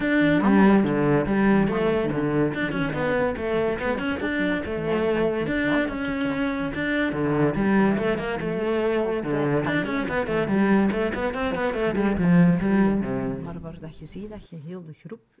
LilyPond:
\new Staff \with { instrumentName = "cello" } { \time 4/4 \tempo 4 = 143 d'4 g4 d4 g4 | a4 d4 d'8 cis'8 b4 | a4 b8 cis'8 d'4 a4~ | a4 d'4 cis'2 |
d'4 d4 g4 a8 ais8 | a2 d4 d'8 cis'8 | b8 a8 g4 a8 b8 c'8 b8 | a8 g8 f4 g4 c4 | }